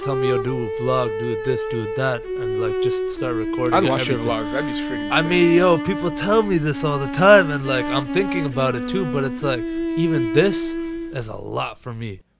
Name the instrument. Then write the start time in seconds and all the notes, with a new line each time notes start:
viola
0.00 G4
0.47 A4
2.24 F#4
3.16 E4
4.04 D4
6.72 C#4
7.64 D4
8.06 C#4
8.52 B3
9.41 E4